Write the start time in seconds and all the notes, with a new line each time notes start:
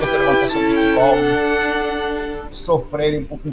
0.00 E4 G4 B4 G5
0.48 C#4 E4 A4 A5
0.75 G5
0.98 D4 F#5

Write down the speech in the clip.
você levantou sobre psicólogos sofrerem com